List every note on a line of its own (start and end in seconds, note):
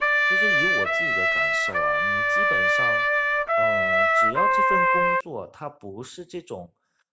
0.00 0.85 D5
0.85 1.72 E5
1.73 3.47 D5
3.47 4.34 E5
4.35 5.21 C5